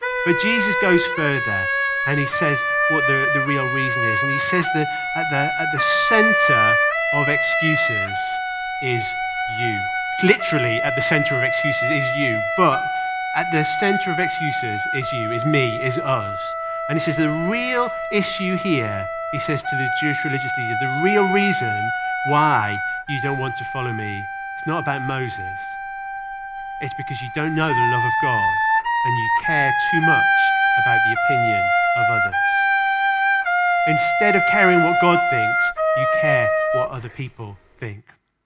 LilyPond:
\new Staff \with { instrumentName = "trumpet" } { \time 4/4 \tempo 4 = 52 b'4 cis''4 d''4 cis''4 | fis''4 d''4 e''4 fis''4~ | fis''4 e''2 fis''4~ | fis''4 e''2.~ |
e''4 fis''2. | g''1 | a''4 ais''8 gis''8 g''4 f''4 | g''4 f''2 dis''4 | }